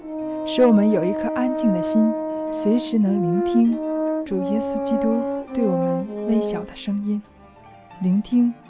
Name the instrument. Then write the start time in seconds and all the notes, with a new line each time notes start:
horn
0.00 D#4
3.05 F4
3.66 D#4
4.25 C#4
5.47 C4
6.06 G#3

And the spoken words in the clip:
使我们有一颗安静的心，随时能聆听主耶稣基督对我们微小的声音，聆听